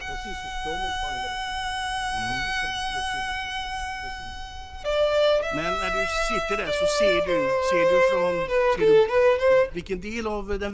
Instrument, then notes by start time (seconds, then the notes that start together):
violin
0.00 F#5
4.84 D5
5.42 E5
6.66 D5
7.26 C5
8.47 B4
8.79 A4
9.09 B4
9.38 C5